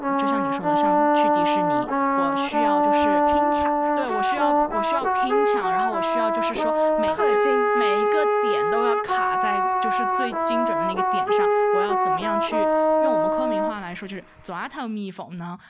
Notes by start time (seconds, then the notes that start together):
0.00 C#4
0.62 D4
1.88 C#4
2.51 D4
4.07 F#4
4.38 D4
4.70 E4
5.04 F#4
5.29 G#4
5.62 F#4
5.92 E4
6.57 D#4
7.17 G#4
9.07 F#4
10.31 E4
10.96 F#4
11.26 G#4
11.88 F#4
12.20 E4
12.50 D#4